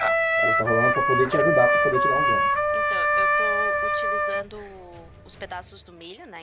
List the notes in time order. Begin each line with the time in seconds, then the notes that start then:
0.00 E5
0.66 D5
0.94 C#5
1.31 D5
1.93 C#5
2.55 D5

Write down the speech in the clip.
Tá. Ela tá rolando pra poder te ajudar, pra poder te dar um bônus. Então, eu tô utilizando os pedaços do milho, né?